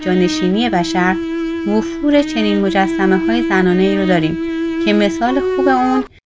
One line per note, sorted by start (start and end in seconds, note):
0.00 0.51 D#4
0.51 2.09 E4
2.12 2.63 D#4
2.63 3.67 E4
3.67 4.20 D#4
4.20 5.25 E4
5.26 5.77 F#4
5.77 6.03 G#4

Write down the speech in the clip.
جانشینی بشر وفور چنین مجسمه های زنانه ای رو داریم. که مثال خوب اون